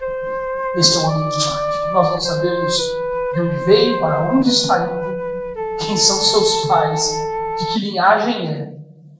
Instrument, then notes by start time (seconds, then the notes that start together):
flute
0.00 C5
1.08 D5
2.23 C5
2.77 B4
3.32 C5
4.44 B4
5.55 A4